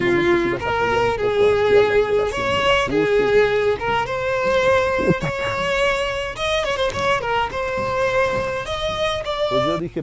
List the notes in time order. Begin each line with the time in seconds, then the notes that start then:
0.00 F4
0.60 A#4
1.17 G#4
2.31 C#5
2.90 G#4
3.79 A#4
4.05 C5
5.20 C#5
6.36 D#5
6.64 C#5
6.76 C5
6.93 C#5
7.20 A#4
7.51 C5
8.65 D#5
9.24 D5